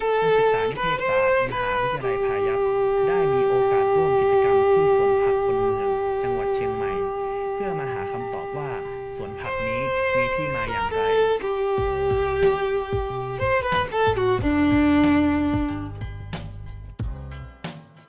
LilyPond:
\new Staff \with { instrumentName = "violin" } { \time 4/4 \tempo 4 = 121 a'4. b'8 c''4 b'4 | g'1~ | g'1~ | g'1~ |
g'2. c''4~ | c''4. ais'8 a'4 g'4~ | g'2. c''8 b'8 | a'8 fis'8 d'2. | }